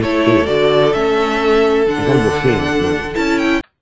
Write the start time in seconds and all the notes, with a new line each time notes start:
0.00 A3 E4 A4 C#5
0.45 D3 F#4 D5
0.92 A3 C#4 E5
1.86 D3 D4 F#5
3.15 C#4 E4 A5
3.38 G5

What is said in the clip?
es feo. Es algo feo, hermanos.